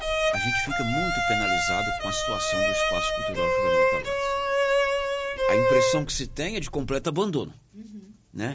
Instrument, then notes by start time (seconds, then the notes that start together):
violin
0.00 D#5
0.33 G5
0.70 F5
2.00 D#5
3.35 C5
4.04 C#5
5.37 C5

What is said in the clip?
a gente fica muito penalizado com a situação do espaço cultural Juvenal Tavares a impressão que se tem é de completo abandono, uhum, né?